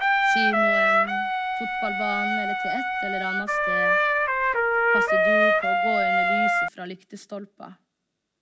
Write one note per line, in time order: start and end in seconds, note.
0.00 0.52 G5
0.52 1.06 E5
1.06 3.47 F#5
3.47 4.27 D5
4.27 4.54 C5
4.54 5.07 A#4
5.07 5.60 D#5
5.61 6.68 F5